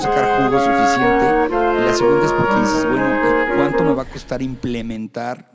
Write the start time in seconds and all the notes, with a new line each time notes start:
0.00 G#3 G#4 C5 F#5
0.50 C#4 C#5 F5
0.96 A#3 C#4 F#5
1.24 D#4
1.48 A3 F4 C5 F5
1.73 D#5
1.98 A#3 A#4 C#5
2.22 G#3
2.47 G3 D#4
2.71 D#3
2.94 G#3 G#4 C5
3.20 A#3
3.45 C#4 F4 A#4
3.71 A#3 C#4 C5
3.83 C#5